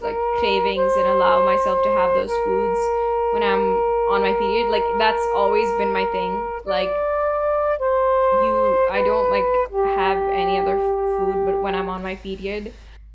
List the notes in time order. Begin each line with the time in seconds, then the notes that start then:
0.00 A#4
0.74 C5
2.25 A#4
6.65 D5
7.78 C5
8.91 B4
9.69 G4